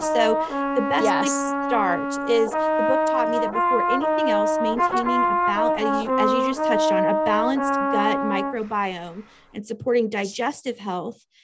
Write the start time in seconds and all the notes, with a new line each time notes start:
0.00 D#4
0.49 C#4
2.52 D#4
3.53 F4
4.01 D#4
4.78 F4
4.91 F#4
5.05 F4
5.55 D#4
5.79 C#4
6.05 C4
6.56 D#4
7.55 C#4